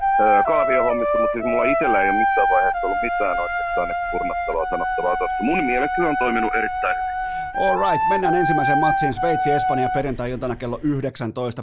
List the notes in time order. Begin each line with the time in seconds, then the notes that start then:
0.00 G5
0.45 E5
0.90 D5
1.39 E5
1.82 G5
2.73 F5
4.57 F#5
7.53 G5
7.76 A5
8.22 G5
9.14 F#5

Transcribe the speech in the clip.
kaaviohommista, mutta siis mulla itsellä ei ole missään vaiheessa ollut mitään oikeastaan niin purnattavaa sanottavaa tuosta. Mun mielestä se on toiminut erittäin hyvin. All right, mennään ensimmäiseen matsiin. Sveitsi, Espanja perjantai-iltana kello 19.